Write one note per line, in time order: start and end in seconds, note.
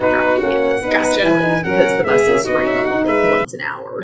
0.00 0.41 B3
0.00 0.40 D#4
0.00 0.82 F#4
0.00 0.38 B4
0.38 0.81 A#3
0.38 0.80 C#4
0.38 1.20 F#5
0.81 1.22 B3
0.81 1.22 D#4
0.81 1.63 B4
1.22 1.62 E3
1.22 1.40 E4
1.22 1.63 G#5
1.40 1.61 D#4
1.62 2.03 F#3
1.62 2.03 C#4
1.62 2.04 A#4
1.62 2.04 F#5
2.03 2.24 G#3
2.03 2.25 B3
2.03 2.43 G#4
2.03 2.44 E5
2.26 2.46 A#3
2.26 2.42 C#4
2.42 2.63 B3
2.42 3.44 D#4
2.42 3.05 F#4
2.42 2.66 D#5
2.63 2.83 C#4
2.63 2.84 E5
2.84 3.06 D#4
2.84 3.05 F#5
3.06 3.45 G#3
3.06 3.45 B4
3.06 3.45 E5